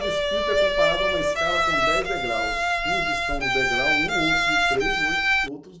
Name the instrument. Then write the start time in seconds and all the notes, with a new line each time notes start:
violin
0.00 D5
1.35 E5
2.04 F5
3.40 G5
4.08 F5
4.79 G5